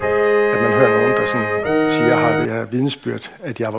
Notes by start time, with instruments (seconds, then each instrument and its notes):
0.00 tuba G#3, trombone G#4, horn C5, trumpet D#5
1.61 tuba D#3, trombone A#4, horn D#5, trumpet F#5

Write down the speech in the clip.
at man hører nogen, der sådan siger, jeg har det her vidnesbyrd, at jeg var